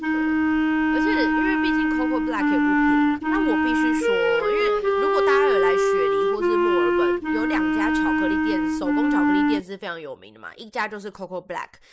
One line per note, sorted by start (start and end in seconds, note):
0.00 2.37 D#4
2.37 3.17 D4
3.21 4.01 D#4
4.01 4.41 A#4
4.41 4.81 G#4
4.82 6.38 G4
6.38 7.18 F4
7.21 8.81 D#4
8.81 9.60 D4